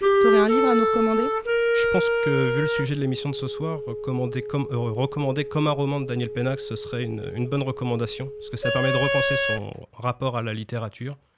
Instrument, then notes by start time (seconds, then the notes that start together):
clarinet
0.01 G4
0.46 A4
1.45 A#4
2.87 G#4
8.62 C#5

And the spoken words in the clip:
Tu un livre à nous recommander? Je pense que, vu le sujet de l'émission de ce soir, recommander comme, euh, recommander comme un roman de Daniel Pennac, ce serait une, une bonne recommandation, parce que ça permet de repenser son rapport à la littérature